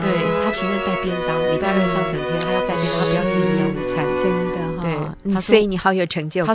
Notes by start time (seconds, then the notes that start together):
0.00 G#3 G#4 B4 E5
0.54 A#3 F#4 C#5
1.07 B3 B4 D#5
1.60 A#3 C#5 E5
2.15 B3 B4 D#5
2.68 E3 G#4 C#5
3.21 F#3 F#4 A#4
3.49 E4
3.74 B2 D4 F#4 B4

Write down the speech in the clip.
对，他情愿带便当，礼拜二上整天，嗯、他要带便当，他不要吃营养午餐。真的哈、哦，对，所以你好有成就感。